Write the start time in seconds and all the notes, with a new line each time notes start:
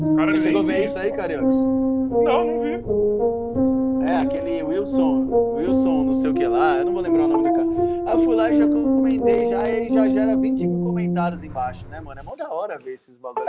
0.00 D#4
0.68 C#4
1.40 C4
2.11 A#3
2.87 G#3
3.19 A#3
3.54 C4
4.22 C#4
4.92 C4
5.30 A#3
5.66 C4
6.34 F4
7.06 E4
7.77 F4
8.12 E4
8.48 D4
8.82 C4
9.20 A#3
9.89 C4
10.59 F3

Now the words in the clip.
Cara, Você chegou a ver isso aí, Carioca? Não, não vi. É, aquele Wilson, Wilson, não sei o que lá, eu não vou lembrar o nome do cara. Aí eu fui lá e já comentei, já, e já gera 20 mil comentários embaixo, né, mano? É mó da hora ver esses bagulho.